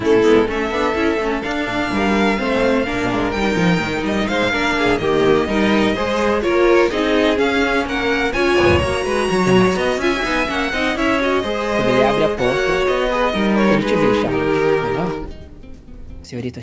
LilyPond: <<
  \new Staff \with { instrumentName = "violin" } { \time 4/4 \tempo 4 = 126 a'4 e''2 f''4~ | f''2. g''4~ | g''8 dis''8 f''4. dis''4.~ | dis''4. cis''4 dis''4 f''8~ |
f''8 fis''4 gis''4 ais''4.~ | ais''4 gis''4 fis''4 e''8 dis''8~ | dis''2 fis''4 dis''4~ | dis''8 cis''8 b'4 ais'2 | }
  \new Staff \with { instrumentName = "violin" } { \time 4/4 e'4 a'2. | ais'4 c''4 ais'2~ | ais'4 c''8 ais'8 gis'8 g'4 ais'8~ | ais'8 c''4 ais'4 gis'4.~ |
gis'8 ais'4 cis''4. b'8 cis''8~ | cis''8 dis''8 e''4. dis''8 cis''4 | c''2 cis''4. b'8 | ais'4 gis'4 g'2 | }
  \new Staff \with { instrumentName = "viola" } { \time 4/4 cis'8 b8 cis'8 d'8 e'8 cis'8 d'4~ | d'4 c'4 d'4 dis'4~ | dis'4. d'4 ais4 dis'8~ | dis'8 gis'4 f'4 dis'4 cis'8~ |
cis'4. f'4 fis'4.~ | fis'4 f'16 fis'16 dis'8 cis'8 dis'8 e'8 fis'8 | gis'2 fis'4. gis'8 | dis'1 | }
  \new Staff \with { instrumentName = "cello" } { \time 4/4 a8 gis8 a8 b8 cis'8 a8 d'4 | g4 a4 ais8 gis8 g8 f8 | dis8 g8 gis8 ais4 dis4 g8~ | g8 gis4 ais4 c'4 cis'8~ |
cis'8 ais4 cis'8 b8 ais8 gis8 fis8~ | fis8 b8 cis'8 b8 ais8 c'8 cis'4 | gis2 ais4 b4 | g4 gis4 dis2 | }
>>